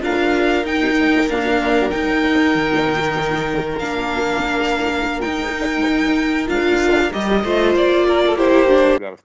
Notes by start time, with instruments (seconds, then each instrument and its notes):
0.00 cello D4, viola F4, violin A#4 F5
0.63 cello D#4, viola D#4, violin G5
1.28 viola A#3, cello D4, violin F5
1.89 viola D#4, cello D#4, violin G5
2.54 cello D#3
3.79 cello A#3, viola D4, violin F5
5.21 viola D#4, cello D#4, violin G5
6.46 cello D4, viola F4, violin F5
7.11 cello G3, viola G4, violin D#5
7.43 cello A3, viola F4, violin C5
7.75 cello A#3, violin D5
8.07 violin A#4
8.26 violin A4
8.37 viola E4, violin G4 C5
8.68 viola D4